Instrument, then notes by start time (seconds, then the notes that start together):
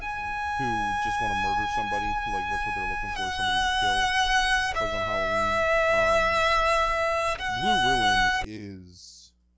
violin
0.00 G#5
3.15 F#5
4.75 E5
7.38 F#5